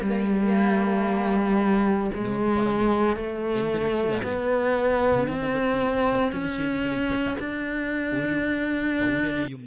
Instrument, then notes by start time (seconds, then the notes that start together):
cello
0.00 G3
2.14 G#3
3.16 A3
4.22 B3
5.27 C4
6.32 C#4
7.39 D4